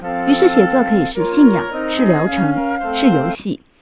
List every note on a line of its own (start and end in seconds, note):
0.00 1.11 F3
0.00 1.14 C4
0.00 1.14 A4
0.00 1.12 F5
1.13 1.69 A#3
1.13 1.70 F4
1.13 1.97 A#4
1.13 1.71 C#5
1.70 2.25 C4
1.70 2.24 D#4
1.70 2.26 D#5
1.97 2.52 G#4
2.24 2.80 C#4
2.24 2.81 C#4
2.24 3.35 F5
2.55 2.79 A#4
2.79 3.35 A3
2.79 3.35 C4
2.79 3.34 C5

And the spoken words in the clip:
于是，写作可以是信仰，是疗程，是游戏。